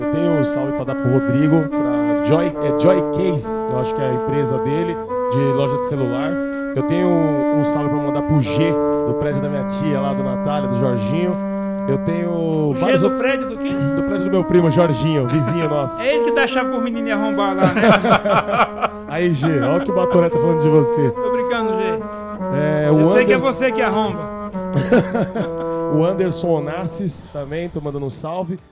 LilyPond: \new Staff \with { instrumentName = "bassoon" } { \time 4/4 \tempo 4 = 71 d'4 cis'4 d'4 d4 | a2 b4 cis'4 | d'2 d4 g4~ | g2. c'4 |
cis'4 dis'4 e'4 ais8 c'8 | cis'4 gis2 cis'8 b8 | ais4 b8 a8 gis8 fis8 e4 | a8 gis8 fis4 e2 | }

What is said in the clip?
Eu tenho salve pra dar pro Rodrigo, pra Joy, é Joy Case, eu acho que é a empresa dele, de loja de celular. Eu tenho um, um salve pra mandar pro G, do prédio da minha tia lá, do Natália, do Jorginho. Eu tenho O G do outros- prédio do quê? do prédio do meu primo, Jorginho, vizinho nosso. É ele que dá chave por menino arrombar lá, né? Aí, G, olha o que o Batoré tá falando de você. Tô brincando, G. É, Eu o, sei que é você que arromba. o Anderson Onassis também, tô mandando um salve.